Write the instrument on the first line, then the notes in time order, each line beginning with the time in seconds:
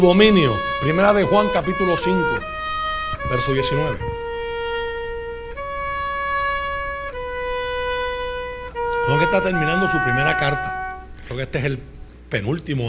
oboe
0.00 C#5
1.21 B4
1.63 C#5
2.01 A#4
2.39 D#5
3.18 C#5
3.56 B4
3.98 A#4
5.55 C#5
7.12 B4
8.75 A#4
9.51 F#4